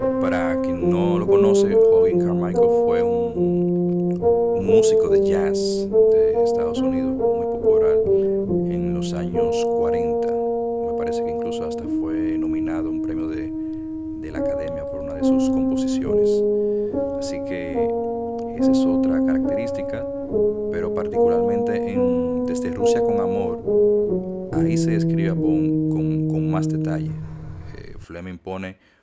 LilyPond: \new Staff \with { instrumentName = "tuba" } { \time 4/4 \tempo 4 = 71 c'4 f8 g8 a8 f8 ais4 | f4 ais8 a8 g4 a8 ais8 | c'8 ais8 a8 g8 f4 ais4~ | ais2 dis'2~ |
dis'4 cis'4 c'4 gis4 | cis'4 ais4 c'4 cis'4 | gis4 ais4 b4 ais4 | gis8 fis8 e4 dis2 | }